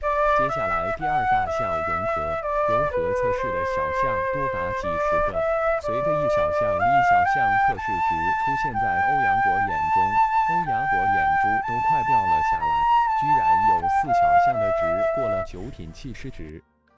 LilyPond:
\new Staff \with { instrumentName = "flute" } { \time 4/4 \tempo 4 = 124 d''4 e''4 fis''4 e''4~ | e''4 d''4 b'4 c''4~ | c''2 d''4 e''4 | d''2 f''4 g''4 |
a''2 g''2 | a''2 g''2 | a''2 ais''4 a''4~ | a''8 g''8 f''4 e''2 | }